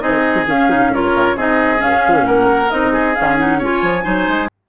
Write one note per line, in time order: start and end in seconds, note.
0.00 0.46 C4
0.00 0.45 D#4
0.00 0.91 G#4
0.00 0.45 D#5
0.46 0.68 C#4
0.46 1.36 C#4
0.46 0.93 F5
0.69 0.91 D#4
0.93 1.37 F4
0.93 1.36 A#4
0.93 1.38 C#5
1.36 1.81 C4
1.36 1.76 D#4
1.36 2.25 G#4
1.36 1.82 D#5
1.76 2.66 C#4
1.76 2.26 C#4
1.76 2.26 F5
2.26 2.71 A#3
2.26 2.92 A#4
2.26 2.70 F#5
2.70 3.16 C4
2.70 3.15 D#4
2.70 3.14 D#5
2.92 3.58 G#4
3.14 3.37 C#4
3.14 3.82 C#4
3.14 3.37 F5
3.38 3.61 D#4
3.38 3.60 F#5
3.58 4.02 F4
3.58 4.03 C#5
3.58 4.48 G#5
3.82 4.04 F3
4.02 4.28 F#3
4.02 4.47 D#4
4.02 4.48 C5
4.28 4.48 G#3